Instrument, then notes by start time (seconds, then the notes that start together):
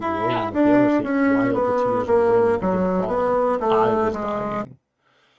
bassoon
0.00 E4
0.53 D4
1.03 C#4
1.53 B3
2.06 A#3
2.61 F#3
3.07 B3
3.60 A3
4.12 G#3